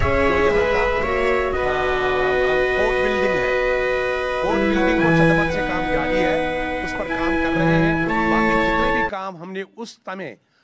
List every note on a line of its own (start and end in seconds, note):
0.00 0.49 C#4
0.00 1.02 G#4
0.00 0.51 C#5
0.00 1.52 E5
0.49 1.00 G#3
0.49 1.02 B4
1.02 1.52 A#3
1.02 4.48 F#4
1.02 1.53 C#5
1.52 4.47 B3
1.52 8.09 B4
1.52 4.47 D#5
4.48 4.74 G3
4.48 5.50 E4
4.48 4.74 E5
4.74 5.00 F#3
4.74 4.99 F#5
4.99 5.52 E3
4.99 5.49 G#5
5.49 7.03 B3
5.49 7.06 D#4
5.49 7.03 F#5
7.03 7.53 E4
7.03 9.09 E4
7.03 8.08 G#5
7.53 8.05 E3
8.07 9.09 A3
8.07 9.09 C#5
8.07 9.09 A5